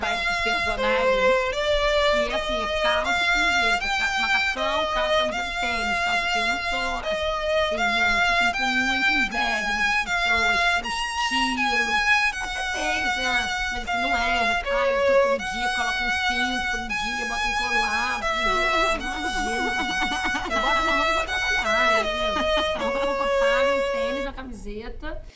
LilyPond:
\new Staff \with { instrumentName = "violin" } { \time 4/4 \tempo 4 = 79 f''4 c''4 d''4 dis''4 | f''4 g''4 dis''4 f''4~ | f''4~ f''16 dis''4 f''4 g''8.~ | g''16 gis''4 f''4 ais''4 gis''8.~ |
gis''16 fis''2 f''4 cis''8.~ | cis''16 fis''2 gis''4.~ gis''16 | e''4 fis''2 e''4 | fis''8 e''8 dis''4 cis''2 | }